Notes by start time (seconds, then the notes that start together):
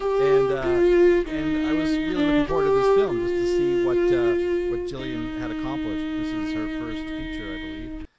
0.00 G4
0.63 F4
1.25 D#4
2.15 D4
2.47 G4
3.07 F4
4.98 D#4